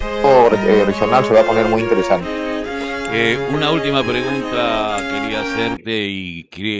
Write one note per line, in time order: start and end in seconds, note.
0.00 0.45 G#3
0.00 0.44 G#4
0.00 0.44 C5
0.00 1.32 D#5
0.44 0.90 G3
0.44 0.88 A#4
0.44 0.67 A#4
0.67 0.89 C5
0.89 1.34 G#3
0.89 1.33 G#4
0.89 1.33 C#5
1.32 1.78 A3
1.32 2.21 F4
1.32 1.77 C5
1.32 1.77 F5
1.77 2.19 A#3
1.77 2.22 A#4
1.77 2.21 C#5
2.19 2.63 C4
2.19 2.65 D#4
2.19 5.31 G#4
2.19 2.64 D#5
2.64 3.07 C#4
2.64 3.97 C#4
2.64 3.53 F5
3.07 3.52 C#3
3.53 4.01 C#4
3.53 3.97 D#5
3.97 4.88 C4
3.97 4.86 D#4
3.97 4.42 G#5
4.42 4.86 D#5
4.88 5.31 C#4
4.88 5.77 C#4
4.88 5.30 F5
5.30 5.76 A#3
5.30 5.76 A#4
5.30 5.75 G5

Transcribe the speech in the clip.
eh, regional se va a poner muy interesante. Eh, una última pregunta quería hacerte y